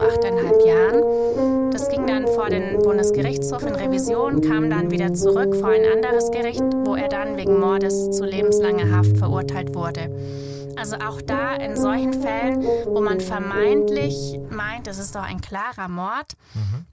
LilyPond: \new Staff \with { instrumentName = "tuba" } { \time 4/4 \tempo 4 = 133 ais4 a4 ais4 c'4 | cis'8 c'8 ais8 fis8 gis4 cis4 | cis'8 c'8 ais8 dis4 f4 g8~ | g8 a4 ais4 c'4 cis'8~ |
cis'8 g2 gis4 gis,8~ | gis,8 cis2.~ cis8~ | cis4 cis'4 c'4 cis'8 c'8 | ais8 gis8 fis4 gis4 cis4 | }